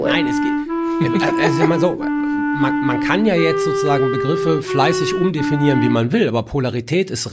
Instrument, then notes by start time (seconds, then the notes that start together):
clarinet
0.00 D4
0.65 E4
1.96 D4
3.33 G4
4.63 F#4
5.33 D4